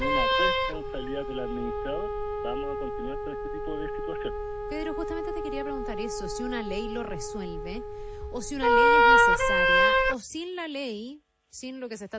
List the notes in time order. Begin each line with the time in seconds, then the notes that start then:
0.00 C5
0.73 G#4
8.61 A#4
9.39 C5